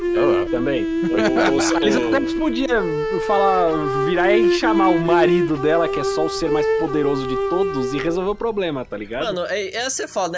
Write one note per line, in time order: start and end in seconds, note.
0.00 0.46 F4
0.46 2.77 E4
2.77 3.69 A4
3.69 4.14 G4
4.14 4.60 F4
4.61 5.04 E4
5.04 5.50 F4
5.56 6.45 G4
6.45 6.87 A4
6.87 8.25 G4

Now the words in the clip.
Ó, também. O- o- o- A Elisa Tepes podia falar, virar e chamar o marido dela, que é só o ser mais poderoso de todos, e resolver o problema, tá ligado? Mano, é, essa é foda.